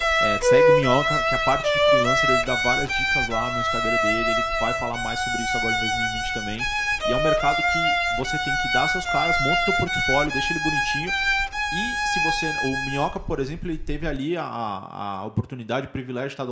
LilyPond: \new Staff \with { instrumentName = "violin" } { \time 4/4 \tempo 4 = 146 e''4 b'4 e''2 | d''4 e''4 fis''4 g''4 | e''1 | fis''1 |
gis''4 dis''4 f''2 | fis''2 f''2 | fis''4 gis''2 g''4 | gis''1 | }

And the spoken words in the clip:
É, segue o Minhoca, que a parte de freelancer ele dá várias dicas lá no Instagram dele. Ele vai falar mais sobre isso agora em 2020 também. E é um mercado que você tem que dar seus caras, monta o teu portfólio, deixa ele bonitinho e se você. O Minhoca, por exemplo, ele teve ali a, a oportunidade, o privilégio de estar do